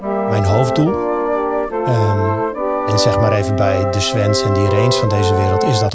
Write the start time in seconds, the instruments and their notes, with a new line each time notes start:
0.00 bassoon G3, horn A#3, saxophone G4, flute E5
0.43 bassoon A3, horn C4
0.84 bassoon A#3, horn D4, saxophone F4, flute D5
1.30 saxophone G4
1.68 bassoon A3, horn F4, saxophone A4, flute C5
2.12 horn E4
2.50 bassoon B3, horn D4, saxophone G4, flute D5
3.37 bassoon C4, horn C4, flute E5
4.22 horn G4, saxophone C5
4.64 bassoon B3
5.05 bassoon A3, horn A4, flute F#5